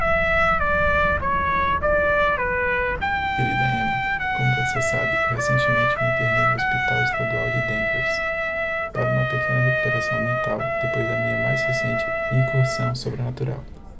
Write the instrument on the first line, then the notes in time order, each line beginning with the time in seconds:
trumpet
0.00 E5
0.59 D5
1.20 C#5
1.81 D5
2.37 B4
3.01 G5
4.19 F#5
4.75 E5
5.37 D5
5.96 E5
6.57 F#5
7.13 E5
8.94 D#5
10.59 E5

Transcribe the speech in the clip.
Querida Emma, como você sabe, eu recentemente me internei no Hospital Estadual de Danvers para uma pequena recuperação mental depois da minha mais recente incursão sobrenatural.